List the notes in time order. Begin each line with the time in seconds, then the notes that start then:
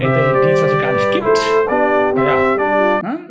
0.00 C3 G4 C5 E5
0.32 G3 D5
0.81 B4
1.20 A3 E4 A4 C5
1.68 B3 D4 G4 D5
2.12 C4 E5
2.56 G3 D4 D5
2.79 F4